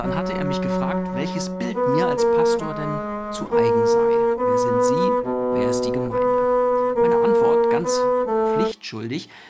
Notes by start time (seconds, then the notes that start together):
0.02 F#3
1.73 B3
2.16 A#3
2.58 G#3
3.50 A#3
4.36 B3
5.23 B2
6.10 B3
6.94 A#3
7.83 B3
8.25 A3